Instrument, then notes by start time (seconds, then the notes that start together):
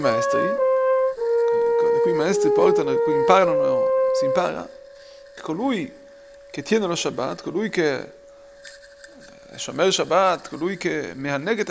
horn
0.01 C#5
0.57 C5
1.17 A#4
2.28 G#4
2.82 A#4
3.40 C5
4.52 C#5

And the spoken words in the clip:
maestri, da qui i maestri portano, da qui imparano, si impara, colui che tiene lo Shabbat, colui che è Shomer Shabbat, colui che mehanneget